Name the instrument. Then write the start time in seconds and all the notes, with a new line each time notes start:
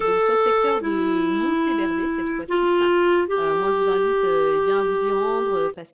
clarinet
0.00 A4
0.81 E4
2.48 F4
3.27 G4